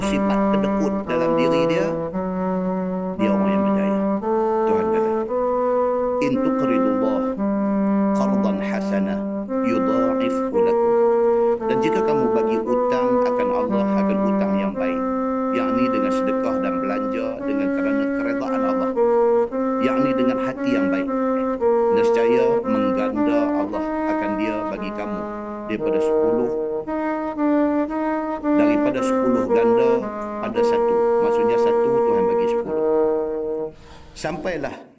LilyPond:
\new Staff \with { instrumentName = "bassoon" } { \time 4/4 \tempo 4 = 57 g4 e4 fis4 g4 | a4 b4 c'4 g4~ | g4 c'4 ais4 a4 | b4 g4 c'2~ |
c'8 cis'4 c'8 ais8 c'4 cis'8 | c'8 ais4 c'8 d'8 dis'4 gis8~ | gis8 dis4 dis'8 d'8 dis'8 d'8 c'8 | ais8 gis8 ais2 dis4 | }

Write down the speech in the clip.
sifat kedekut dalam diri dia, dia orang yang berjaya. Tuhan kata, In tuqridullah qardan hasana yudha'ifhu lakum. Dan jika kamu bagi utang akan Allah akan utang yang baik. Yakni dengan sedekah dan belanja dengan kerana keredaan Allah. Yakni dengan hati yang baik nescaya mengganda Allah akan dia bagi kamu daripada sepuluh daripada sepuluh ganda pada satu. Maksudnya satu Tuhan bagi sepuluh. Sampailah